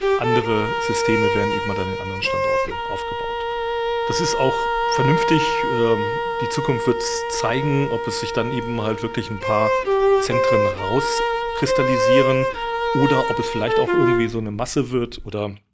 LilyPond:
\new Staff \with { instrumentName = "violin" } { \time 4/4 \tempo 4 = 134 g'8 a'8 ais'2.~ | ais'4 c''4 ais'2~ | ais'1~ | ais'1~ |
ais'1~ | ais'4 c''4 g'4 c''4 | ais'2 c''2 | ais'2~ ais'8 a'8 f'4 | }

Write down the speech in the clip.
Andere Systeme werden eben mal dann in anderen Standorten aufgebaut. Das ist auch vernünftig. Ähm, die Zukunft wird zeigen, ob es sich dann eben halt wirklich ein paar Zentren rauskristallisieren oder ob es vielleicht auch irgendwie so eine Masse wird oder